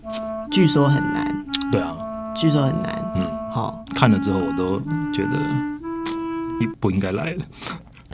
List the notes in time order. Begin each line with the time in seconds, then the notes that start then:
0.00 A3
0.47 D4
1.43 C#4
1.94 A3
3.86 C#4
4.83 D4
5.79 E4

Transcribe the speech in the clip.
据说很难。对啊。据说很难，嗯，好，看了之后我都觉得不 不应该来了。